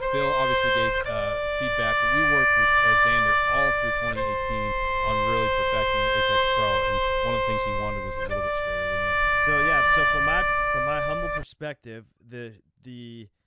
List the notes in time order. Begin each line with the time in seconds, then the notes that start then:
0.00 C5
1.04 D5
4.15 C5
8.29 D5